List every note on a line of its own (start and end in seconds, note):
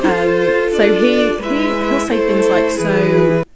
0.00 0.71 F4
0.00 1.40 F4
0.00 1.39 A4
0.00 0.68 C5
0.71 1.39 D4
0.71 1.40 D5
1.39 2.08 G#3
1.39 3.43 E4
1.39 2.07 B4
1.39 2.10 E5
2.08 2.77 A3
2.08 2.75 A4
2.08 2.77 C5
2.75 3.43 E3
2.75 3.43 G#4
2.75 3.43 B4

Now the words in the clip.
um, so he he he'll say things like, "So,